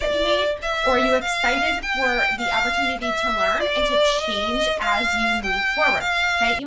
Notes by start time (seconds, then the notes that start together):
0.00 D5
0.62 E5
1.21 F5
1.82 G5
2.38 F5
3.01 E5
3.60 D5
4.19 D#5
4.81 F5
5.43 G5
6.00 F5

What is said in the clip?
that you made? Or are you excited for the opportunity to learn and to change as you move forward? Okay. You